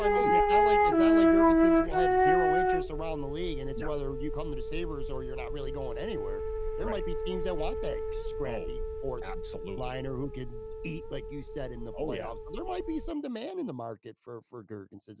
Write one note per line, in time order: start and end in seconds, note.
0.00 0.91 G#4
0.91 1.85 E4
1.90 2.82 F#4
2.82 13.11 A4